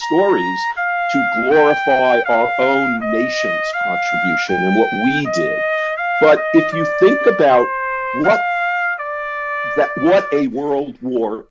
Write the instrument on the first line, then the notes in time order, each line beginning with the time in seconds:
trumpet
0.00 A#5
0.76 F5
1.50 G5
2.25 F5
3.00 D#5
3.73 F5
4.48 G5
5.24 D#5
5.97 F5
6.35 D#5
6.71 D5
7.49 C5
8.23 F5
8.98 D5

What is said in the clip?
stories to glorify our own nation's contribution and what we did. But if you think about what that what a world war